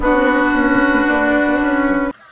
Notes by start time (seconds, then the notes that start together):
0.00 B3 D4 F#4 B4
0.53 C#4
1.07 D4
1.61 C#4